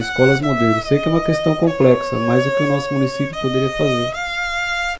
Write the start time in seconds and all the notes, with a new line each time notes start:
0.00 F#5
0.42 E5
0.83 D#5
1.66 C#5
3.33 D#5
4.14 F5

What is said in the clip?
escolas modelo. Sei que é uma questão complexa, mas o que o nosso município poderia fazer?